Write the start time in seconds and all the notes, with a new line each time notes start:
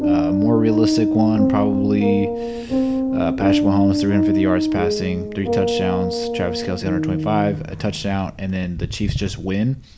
0.00 D4
0.66 D#4
1.36 C4
2.00 A#3
2.70 C4
3.42 D4
4.08 D#4
4.74 G#3
5.45 A#3
6.82 D#3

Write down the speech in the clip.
Uh, more realistic one, probably uh, Patrick Mahomes, 350 yards passing, three touchdowns. Travis Kelce, 125, a touchdown. And then the Chiefs just win.